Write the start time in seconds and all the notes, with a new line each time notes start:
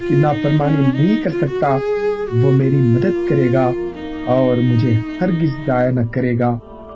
0.00 F4
0.29 D#4
0.61 C#4
0.93 D#4
1.31 F4
1.47 F#4
1.63 G#4
2.27 F#4
2.61 F4
3.94 D#4